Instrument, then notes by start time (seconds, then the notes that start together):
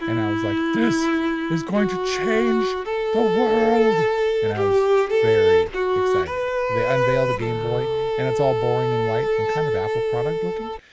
violin
0.00 E4
1.75 F#4
2.85 A4
4.56 G4
5.09 A4
5.74 F#4
6.26 B4
7.39 A4